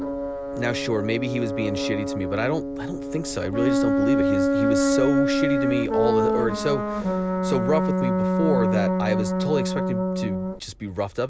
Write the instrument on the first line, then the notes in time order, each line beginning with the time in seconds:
bassoon
0.00 C#3
3.51 C#4
5.88 A3
6.47 G#3
7.03 F#3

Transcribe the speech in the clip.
now, sure, maybe he was being shitty to me, but I don't. I don't think so. I really just don't believe it. He was. He was so shitty to me all the, or so, so rough with me before that I was totally expecting to just be roughed up